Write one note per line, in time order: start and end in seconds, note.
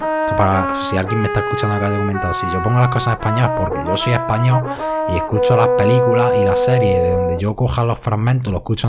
0.00 0.50 D#4
0.50 1.03 C#4
1.08 2.13 G#4
2.13 3.19 F#4
3.19 3.44 E4
3.44 3.70 D#4
3.72 3.85 C#4
3.85 3.98 D#4
3.98 4.50 E4
4.50 4.63 D#4
4.64 4.77 C#4
4.79 5.31 D#4
5.31 7.41 B3